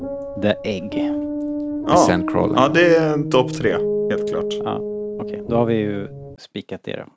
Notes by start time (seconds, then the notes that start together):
0.00 C#4
0.91 D4
1.83 D#4
2.71 D#3
3.64 G#3
5.47 C#3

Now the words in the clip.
The Egg. Ja, ja det är en topp tre. Helt klart. Okej, då har vi ju spikat det då.